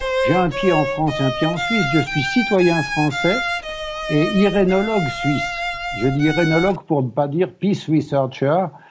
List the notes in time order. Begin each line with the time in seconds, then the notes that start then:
0.00 C5
0.51 C#5
1.07 D#5
1.55 F5
2.05 G5
2.58 G#5
3.10 F5
3.62 D#5
4.68 F5
6.18 F#5